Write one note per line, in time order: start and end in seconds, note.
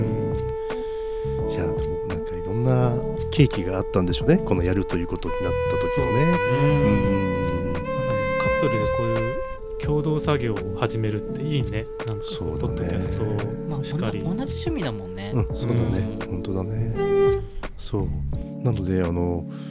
0.00 5.22 A4
5.26 7.84 B4
7.84 9.57 C5
9.57 16.95 A4
16.95 17.38 G4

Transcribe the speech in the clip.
うんいやでもなんかいろんな契機があったんでしょうね。このやるということになった時のね。ううん。カップルでこういう共同作業を始めるっていいね。なんかこそうだねポッドキャスまあトしかり、同じ趣味だもんね、うん。そうだね。うん本当だね。そう。なのであの